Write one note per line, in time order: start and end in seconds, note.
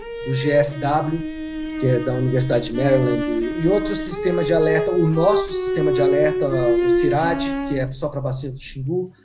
0.00 0.68 A#4
0.70 2.73 D#4
2.73 3.41 D4
3.41 4.09 D#4
4.10 5.12 G#4
5.14 5.48 G4
5.48 6.50 F#4
6.50 7.18 F4
7.19 7.87 C#4